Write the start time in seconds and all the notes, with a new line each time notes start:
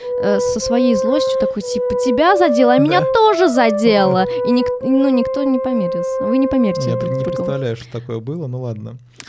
0.00 B4
0.58 C5
1.59 B4
2.24 D5
2.88 C5
3.25 E5
3.55 D5
3.85 C5
4.16 B4
4.80 C5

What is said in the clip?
э, со своей злостью, такой, типа, тебя задело, а меня Да. тоже задело. И ник- ну, никто не померится. Вы не померите Я друг не с другом. представляю, что такое было, ну ладно.